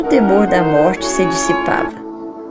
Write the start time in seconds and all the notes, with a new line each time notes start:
0.00 D#3 C#4 A#4 F#5
0.25 D#4
0.46 D#3 D#4 C5
0.95 C#3 F#4 C#5 G#5
1.42 F4